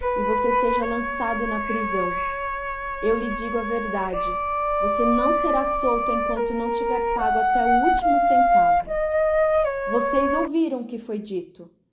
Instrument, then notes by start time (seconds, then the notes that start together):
flute
0.01 B4
0.81 C#5
4.12 D5
6.36 A#4
7.18 F#5
8.00 F5
8.87 D#5
9.64 C#5